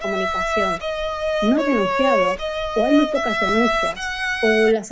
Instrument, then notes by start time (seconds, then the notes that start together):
violin
0.00 E5
0.80 D#5
1.58 C#5
2.39 D#5
3.14 E5
3.95 F#5